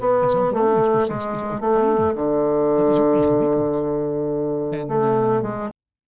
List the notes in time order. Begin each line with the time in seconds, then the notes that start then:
0.00 B3
0.53 A3
1.08 G#3
1.60 A3
2.15 D3
4.87 A3
5.42 G#3